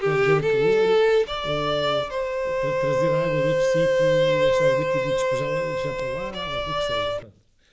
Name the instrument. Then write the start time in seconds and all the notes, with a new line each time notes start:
violin
0.00 G4
0.41 A4
1.26 D5
2.10 C5
6.34 D5